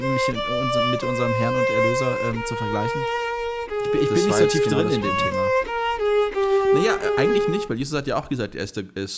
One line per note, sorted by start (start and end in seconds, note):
0.00 0.33 C5
0.34 1.00 D5
1.00 2.33 C5
2.35 3.68 A#4
3.68 5.02 G#4
5.02 5.31 C#5
5.31 5.65 C5
5.66 5.98 A#4
5.98 6.32 G#4
6.34 7.01 G4
7.01 7.68 G#4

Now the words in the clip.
mich mit unserem Herrn und Erlöser ähm, zu vergleichen? Ich bin, ich bin nicht so tief genau drin in dem Problem. Thema. Naja, äh, eigentlich nicht, weil Jesus hat ja auch gesagt, er ist der er ist